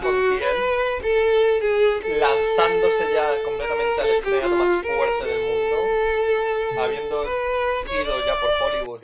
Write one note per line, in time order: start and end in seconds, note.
0.02 0.40 F#4
0.40 1.00 B4
1.03 1.61 A4
1.61 2.01 G#4
2.02 3.60 A4
3.60 4.00 A#4
4.02 4.22 A4
4.24 4.43 G4
4.43 4.83 F4
4.83 5.23 A#4
5.24 7.24 A4
7.24 7.84 B4
7.86 8.04 C#5
8.04 8.85 D5